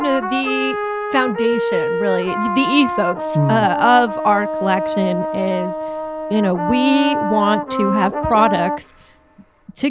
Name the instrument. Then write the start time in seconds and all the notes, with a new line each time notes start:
trombone
0.00 F4
0.21 F#4
0.45 G#4
1.35 A#4
2.26 F4
3.15 D#4
3.60 D4
4.05 D#4
6.56 D4
7.67 C4
8.13 D4
8.22 D#4
8.35 D4